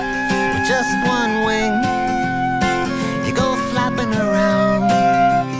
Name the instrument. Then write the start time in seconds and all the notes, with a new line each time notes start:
flute
0.00 G#5
1.59 F#5
2.87 C#5
4.15 D#5
4.79 F5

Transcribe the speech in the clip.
With just one wing, you go flapping around,